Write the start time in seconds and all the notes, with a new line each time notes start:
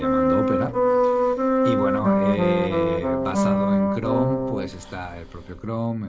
0.00 C4
0.72 B3
1.36 C4
2.03 G3
2.36 F3
2.68 E3
3.00 C3
3.32 G3
4.01 C3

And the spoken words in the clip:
llamando Opera. Y bueno, eh, basado en Chrome, pues está el propio Chrome,